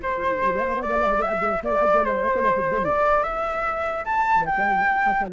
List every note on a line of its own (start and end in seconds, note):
0.02 0.81 C5
0.81 1.21 D5
1.21 1.62 E5
1.64 2.04 D5
2.04 2.84 C5
2.84 3.23 D5
3.23 4.04 E5
4.04 4.45 A5
4.45 5.26 G5